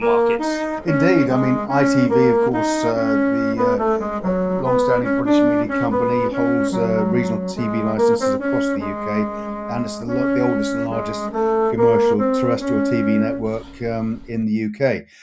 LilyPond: \new Staff \with { instrumentName = "bassoon" } { \time 4/4 \tempo 4 = 143 ais4 dis'4 cis'4 gis4 | cis'4 ais4 dis'4 cis'4~ | cis'8 b8 a8 gis8 fis4 b4 | cis'8 d'4 cis'8 b4 cis'4 |
fis2 gis4 ais8 c'8 | cis'4 gis2. | cis'2 gis4 a4 | ais4 c'4 cis'2 | }